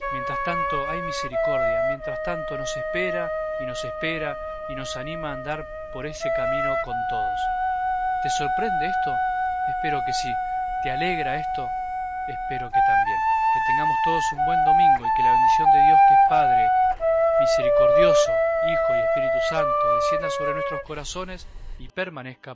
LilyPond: \new Staff \with { instrumentName = "flute" } { \time 4/4 \tempo 4 = 92 cis''2 e''4 dis''4~ | dis''1~ | dis''4. e''4 fis''4.~ | fis''1~ |
fis''2.~ fis''8 g''8 | a''2 fis''8 g''8 a''4 | g''4 fis''4 e''4 d''4 | e''2 d''4 cis''4 | }